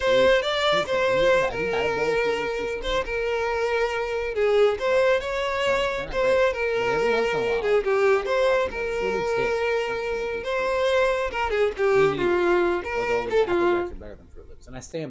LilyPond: \new Staff \with { instrumentName = "violin" } { \time 4/4 \tempo 4 = 138 c''4 d''4 c''4. ais'8~ | ais'2~ ais'8 c''8 ais'4~ | ais'2 gis'4 c''4 | cis''2 c''4 ais'4~ |
ais'4. gis'8 g'4 c''4 | ais'1 | c''2 ais'8 gis'8 g'4 | f'4. ais'4 a'8 f'4 | }